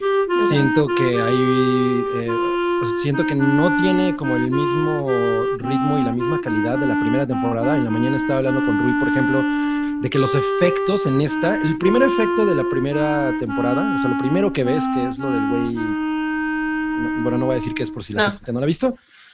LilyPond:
\new Staff \with { instrumentName = "clarinet" } { \time 4/4 \tempo 4 = 107 g'8 f'8 dis'8 f'8 g'2 | f'4. dis'8 d'4. dis'8 | f'4 g'4 c'4 f'8 dis'8 | d'4 c'8 d'8 dis'4 d'4~ |
d'2 g'2 | dis'4 f'2 dis'4 | cis'2 c'4 cis'4 | dis'1 | }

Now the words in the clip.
Siento que hay, eh, o sea, siento que no tiene como el mismo ritmo y la misma calidad de la primera temporada. En la mañana estaba hablando con Rui, por ejemplo, de que los efectos en esta, el primer efecto de la primera temporada, o sea, lo primero que ves, que es lo del güey, no- bueno, no voy a decir que es por si la No. gente no la ha visto,